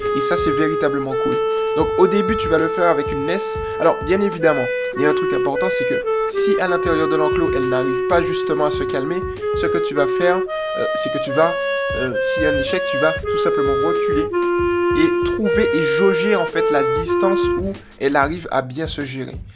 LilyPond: \new Staff \with { instrumentName = "clarinet" } { \time 4/4 \tempo 4 = 109 gis'2 a'2~ | a'1 | b'4 fis'4 b'4 a'8 g'8 | fis'1~ |
fis'4 gis'4 fis'4 dis''4~ | dis''8 cis''4. c''4 cis''4 | gis'2 f'2 | ais'2 a'4 f'4 | }